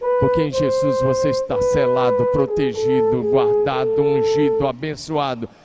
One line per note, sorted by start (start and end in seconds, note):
0.01 0.50 B4
0.51 1.49 C5
1.49 2.47 B4
2.47 2.72 G#4
2.74 3.19 A4
3.19 3.69 G#4
3.71 4.70 A4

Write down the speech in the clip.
Porque em Jesus você está selado, protegido, guardado, ungido, abençoado.